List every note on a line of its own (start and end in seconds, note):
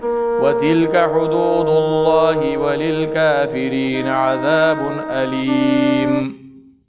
0.00 0.78 A#3
0.78 3.90 D#3
3.91 5.45 D#4
5.45 6.23 D4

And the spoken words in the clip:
وتلك حدود الله وللكافرين عذاب أليم